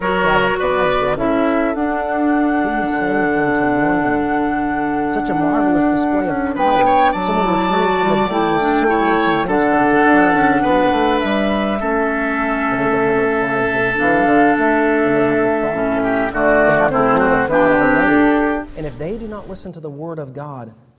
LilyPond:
<<
  \new Staff \with { instrumentName = "flute" } { \time 4/4 \tempo 4 = 103 cis''4 d''4 e''4 fis''4~ | fis''1~ | fis''2.~ fis''16 g''8.~ | g''16 a''2 g''4.~ g''16~ |
g''16 fis''2. e''8.~ | e''1 | f''4 e''2. | d''4 c''4 b'4 a'4 | }
  \new Staff \with { instrumentName = "oboe" } { \time 4/4 ais'4 b'4 a'2~ | a'1~ | a'2.~ a'16 b'8 cis''16~ | cis''16 d''2. cis''8.~ |
cis''16 a'2 b'4.~ b'16~ | b'16 a'2.~ a'8.~ | a'2.~ a'8 g'8 | fis'4 e'8 fis'8 g'2 | }
  \new Staff \with { instrumentName = "clarinet" } { \time 4/4 fis'2 e'4 d'4~ | d'1~ | d'1~ | d'8. e'8 fis'4 e'8 d'8 e'8.~ |
e'16 d'2.~ d'8.~ | d'16 cis'2.~ cis'8. | d'2. cis'4 | a4 c'4 d'2 | }
  \new Staff \with { instrumentName = "bassoon" } { \time 4/4 fis4 b4 cis'4 d'4~ | d'4 d2.~ | d4~ d16 d'4. cis'8 b8.~ | b16 fis4. g8 a4.~ a16~ |
a16 d4 d'8 cis'8 b8 a8 g8.~ | g16 a2.~ a8. | e8 d8 a2 a,4 | d4 a4 b8 c'8 d'4 | }
>>